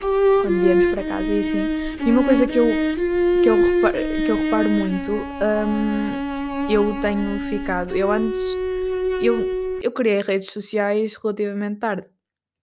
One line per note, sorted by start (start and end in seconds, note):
0.01 0.46 G4
0.46 0.96 F4
0.98 1.97 D#4
1.99 2.48 C#4
2.48 2.96 D#4
2.96 3.93 F4
3.93 4.89 D#4
4.89 7.84 C#4
7.89 9.81 F#4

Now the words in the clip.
quando viemos para casa e assim. E uma coisa que eu, que eu, reparo, que eu reparo muito, hum, eu tenho ficado, eu antes, eu, eu criei redes sociais relativamente tarde.